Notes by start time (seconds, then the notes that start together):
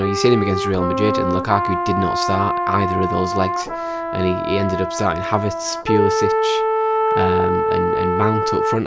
0.00 G4
0.76 C4
1.46 F4
3.68 E4
5.86 A4